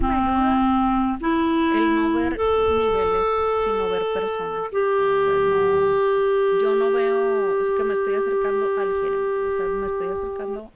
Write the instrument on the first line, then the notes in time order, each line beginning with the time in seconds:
clarinet
0.01 C4
1.20 E4
2.35 A4
4.72 G4